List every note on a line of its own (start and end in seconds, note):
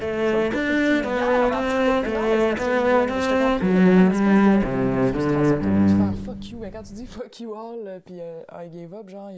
0.00 0.51 A3
0.53 1.03 D4
1.03 1.52 B3
1.52 2.04 C4
2.05 2.57 A3
2.57 3.08 B3
3.08 3.59 C4
3.61 4.10 F#3
4.10 4.62 G3
4.63 5.13 C3
5.13 5.60 D3
5.60 6.12 G2